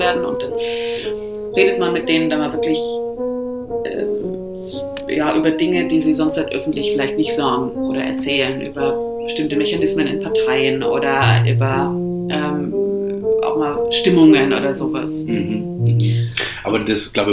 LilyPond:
\new Staff \with { instrumentName = "tuba" } { \time 4/4 \tempo 4 = 118 b4 ais4 gis4 ais4 | b4 ais4~ ais16 b4 ais8 gis16~ | gis16 fis4 cis'4 dis'4 c'8.~ | c'16 cis'4 gis4 ais4 c'8.~ |
c'16 cis'4 ais4. gis8 g8.~ | g16 a4 ais8. ais,4 f4~ | f4 g4 a4 ais4 | g4 dis4 f4 ais,4 | }